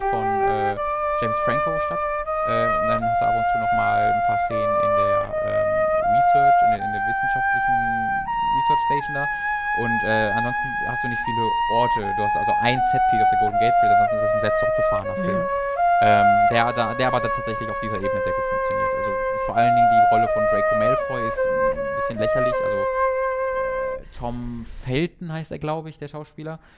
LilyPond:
\new Staff \with { instrumentName = "flute" } { \time 4/4 \tempo 4 = 80 g'4 d''2 dis''4 | f''2 d''4 dis''4 | f''4 g''2 ais''4 | gis''2. ais''4 |
gis''4 fis''4 f''8. dis''4~ dis''16 | cis''4 f''4 cis''2 | c''2 f''4 dis''4 | cis''8 c''8 cis''8 dis''8 c''2 | }